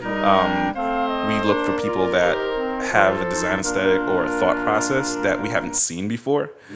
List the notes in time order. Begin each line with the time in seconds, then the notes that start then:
0.00 G3 D#4 A#4 D#5
0.37 D4 G5
0.73 A3 C4 C5 F5
1.08 D#5
1.44 A#3 D4 D5
1.81 F4 A#4
2.20 D#3 G4 C5
2.55 C4
2.90 F3 F4 A4
3.28 D#4
3.62 A#2 D4 F4 A#4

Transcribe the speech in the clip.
um, we look for people that have a design aesthetic or a thought process that we haven't seen before.